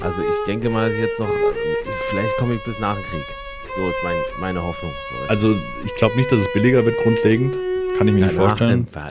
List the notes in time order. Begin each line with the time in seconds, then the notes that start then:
0.00 G#4
0.63 A#4
1.23 G#4
1.54 A#4
1.85 C5
2.43 C#5
3.68 C5
4.30 C#5
5.84 B4
6.75 A#4
7.32 F#4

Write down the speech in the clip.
Also ich denke mal, dass ich jetzt noch, äh, vielleicht komme ich bis nach dem Krieg. So ist mein, meine Hoffnung. So ist Also ich glaube nicht, dass es billiger wird grundlegend. Kann ich mir nicht vorstellen.